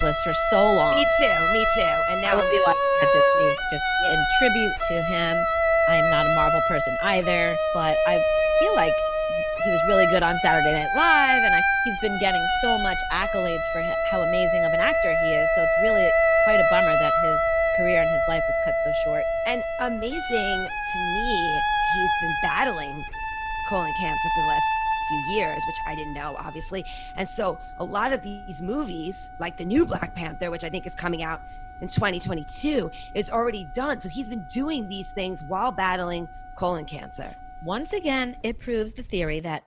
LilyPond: \new Staff \with { instrumentName = "violin" } { \time 4/4 \tempo 4 = 50 e''2 cis''4 fis''4 | e''2 dis''2 | e''8 fis''8 g''4 fis''4 e''4~ | e''1~ |
e''8. fis''8 gis''2 a''8.~ | a''2~ a''16 fis''4.~ fis''16~ | fis''1~ | fis''1 | }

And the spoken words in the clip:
list for so long. Me too, me too. And now will I'm be gonna make it watching it this week just Yeah. in tribute to him. I am not a Marvel person either, but I feel like he was really good on Saturday Night Live, and I, he's been getting so much accolades for how amazing of an actor he is. So it's really it's quite a bummer that his career and his life was cut so short. And amazing to me, he's been battling colon cancer for the last few years, which I didn't know, obviously. And so a lot of these movies, like the new Black Panther, which I think is coming out in 2022, is already done. So he's been doing these things while battling colon cancer. Once again, it proves the theory that